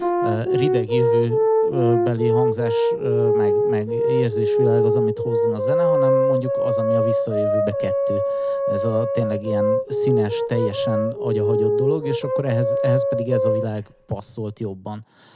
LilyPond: \new Staff \with { instrumentName = "horn" } { \time 4/4 \tempo 4 = 140 f'4 fis'4 ais'4 a'4 | f'4 a'4 ais'4 gis'4~ | gis'4 ais'4 gis'2 | ais'4 c''2 cis''4~ |
cis''4 dis''4 cis''2~ | cis''2 c''4 gis'4 | ais'8 b'8 cis''4 gis'2 | ais'8 c''8 cis''2 c''4 | }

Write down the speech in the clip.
uh, rideg jövőbeli hangzás, uh, meg, meg érzésvilág az, amit hozzon a zene, hanem mondjuk az, ami a visszajövőbe kettő. Ez a tényleg ilyen színes, teljesen agyahagyott dolog, és akkor ehhez, ehhez pedig ez a világ passzolt jobban.